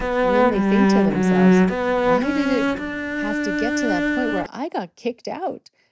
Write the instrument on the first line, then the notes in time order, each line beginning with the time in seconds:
cello
0.00 B3
0.53 G3
1.14 F#3
1.68 B3
2.21 C#4
2.77 D4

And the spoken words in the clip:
And then they think to themselves, why did it have to get to that point where I got kicked out?